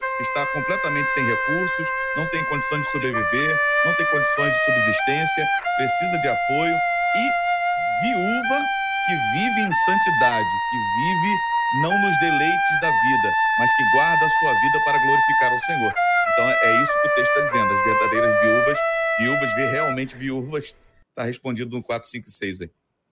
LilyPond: \new Staff \with { instrumentName = "trumpet" } { \time 4/4 \tempo 4 = 96 c''1~ | c''4 d''2 dis''4 | g''4 f''2.~ | f''4. g''2 a''8~ |
a''8 ais''2~ ais''8 g''4~ | g''8 a''2.~ a''8~ | a''4 g''8 f''8 e''4 d''4 | c''4 d''4 e''2 | }